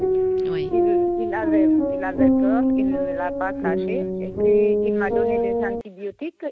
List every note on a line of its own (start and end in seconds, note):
0.00 0.71 F#4
0.71 1.42 F4
1.42 1.78 D#4
1.78 2.14 C#4
2.17 2.90 C4
2.90 3.62 C#4
3.62 4.35 F#3
4.36 5.09 G#3
5.10 5.81 A#3